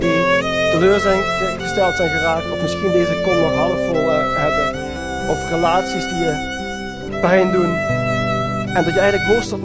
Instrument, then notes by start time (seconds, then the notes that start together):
violin
0.02 C#5
0.41 D#5
0.78 E5
1.59 F#5
2.35 D5
3.94 E5
4.73 F#5
7.12 E5
8.66 F#5